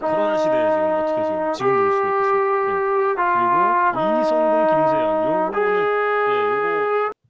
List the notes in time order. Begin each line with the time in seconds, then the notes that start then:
0.01 D#4
1.59 G4
3.17 F4
3.94 D#4
5.53 G#4